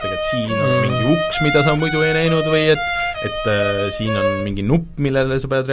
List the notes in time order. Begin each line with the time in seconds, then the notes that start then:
0.00 D#5
0.48 C#5
0.89 D#5
1.32 F5
1.79 F#5
2.25 D#5
2.74 F5
3.14 D#5
4.05 C#5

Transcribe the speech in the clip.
tegelikult siin on mm. mingi uks, mida sa muidu ei näinud või et et äh, siin on mingi nupp, millele sa pead